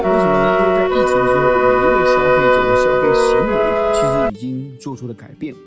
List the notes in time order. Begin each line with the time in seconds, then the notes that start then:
0.00 F#3 F#4 A#4 E5
0.89 B3 B4 D#5
3.01 A#3
3.43 G#3 G#4
3.49 E5